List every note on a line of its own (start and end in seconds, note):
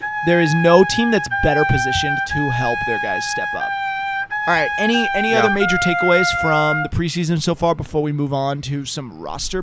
0.00 1.29 G#5
1.29 2.28 G5
2.28 3.59 G#5
3.59 4.25 G5
4.29 4.92 G#5
4.92 5.58 G5
5.59 6.91 F5